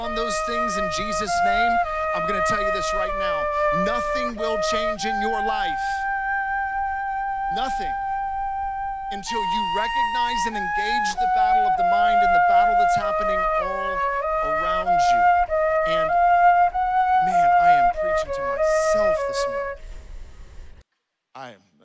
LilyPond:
\new Staff \with { instrumentName = "flute" } { \time 4/4 \tempo 4 = 97 dis''2 f''4 dis''4~ | dis''4 d''2 dis''4 | g''1~ | g''2. ais''4~ |
ais''4 gis''4 fis''4 f''4~ | f''4 dis''4 cis''4 dis''4 | f''4 dis''4 f''4 fis''4 | f''4 dis''8 cis''8 dis''4 cis''4 | }